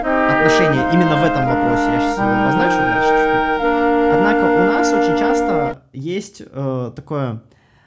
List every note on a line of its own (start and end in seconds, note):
0.00 0.37 C4
0.00 1.43 D#4
0.00 0.76 G4
0.00 0.75 D#5
0.37 0.73 A#3
0.73 2.15 G#3
0.73 1.46 C5
0.73 2.16 F5
1.44 2.15 D4
1.44 5.74 A#4
2.15 2.51 G3
2.15 3.59 D#4
2.15 3.58 G5
2.54 2.89 F3
2.89 3.60 D#3
3.58 5.74 A#3
3.58 5.74 D4
3.58 5.72 F5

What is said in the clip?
отношения именно в этом вопросе. Я сейчас его обозначу дальше чуть-чуть. Однако у нас очень часто есть э, такое